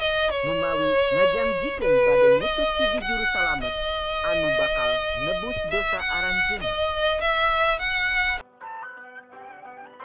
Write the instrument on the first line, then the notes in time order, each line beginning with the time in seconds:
violin
0.00 D#5
0.30 C#5
1.81 B4
2.40 D#5
3.01 F#5
3.60 D#5
5.70 E5
5.98 F#5
6.60 D#5
7.21 E5
7.79 F#5